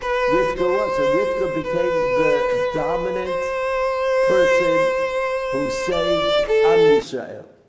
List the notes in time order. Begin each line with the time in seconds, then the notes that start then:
0.01 B4
0.56 C5
1.63 B4
3.25 C5
5.91 D5
6.48 A4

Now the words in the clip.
Rivka was. So Rivka became the dominant person who saved Am Yisrael.